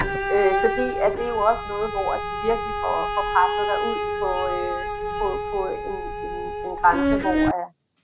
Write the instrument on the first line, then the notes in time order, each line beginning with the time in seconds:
cello
0.00 G4
1.16 G#4
6.92 C#4
7.23 D#4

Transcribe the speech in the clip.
Øh, fordi at det er jo også noget, hvor at du virkelig får, får presset dig ud på, øh, på, på en, en, en grænse, hvor at,